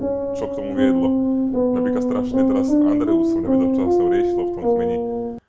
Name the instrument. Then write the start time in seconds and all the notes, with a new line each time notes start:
tuba
0.00 C#4
0.75 C4
1.53 B3
2.33 C4
2.67 D4
3.05 E4
3.46 C4
3.85 F4
4.61 A#3